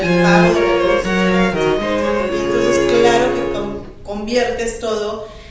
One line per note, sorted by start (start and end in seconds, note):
0.00 0.51 F3
0.00 1.01 F4
0.00 0.54 C5
0.00 0.52 G#5
0.51 1.01 A#3
0.51 0.78 A#4
0.51 1.04 C#5
0.78 1.03 C5
1.03 1.52 F#3
1.03 1.54 A#4
1.03 1.51 C#5
1.03 1.29 F#5
1.32 1.55 F5
1.51 1.77 D#3
1.51 1.79 F#4
1.51 1.77 A#4
1.51 2.02 D#5
1.78 2.28 G#3
1.78 2.03 D#4
1.78 2.30 C5
2.02 2.16 G#4
2.02 3.78 C#5
2.20 2.29 F#4
2.29 3.82 C#3
2.29 3.80 F4
2.29 3.81 G#4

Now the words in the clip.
el pago de la luz, etcétera, etcétera, etcétera. Y entonces, claro que conviertes todo